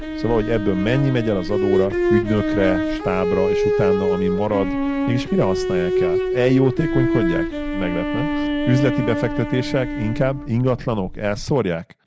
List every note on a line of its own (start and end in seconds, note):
0.00 1.49 D#4
1.49 1.86 F#4
1.91 2.25 F4
2.25 2.99 D#4
2.99 4.49 G#4
4.50 5.25 C#4
5.27 6.76 F#4
6.76 7.50 E4
7.50 10.50 D4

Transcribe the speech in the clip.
Szóval, hogy ebből mennyi megy el az adóra, ügynökre, stábra, és utána, ami marad, Mégis mire használják el? Eljótékonykodják? Meglepne. Üzleti befektetések? Inkább ingatlanok? Elszórják?